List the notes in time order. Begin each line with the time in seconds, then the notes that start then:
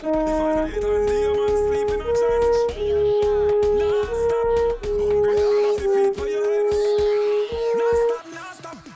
0.02 D#4
0.72 G#4
2.04 A#4
2.76 G#4
4.08 A#4
4.81 G#4
5.80 G4
6.15 G#4
7.48 A#4